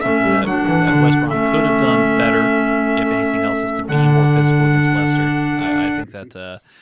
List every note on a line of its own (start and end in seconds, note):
0.00 0.22 A3
0.00 0.44 C#4
0.00 6.04 A4
0.00 0.43 E5
0.22 0.44 G3
0.44 0.65 F#3
0.44 1.31 D4
0.44 1.29 F#5
0.67 0.88 E3
0.89 1.32 D3
1.29 3.89 A3
1.29 3.90 C#4
1.29 3.88 E5
3.88 5.61 D3
3.88 6.04 D4
3.88 6.04 F#5
5.63 6.04 D4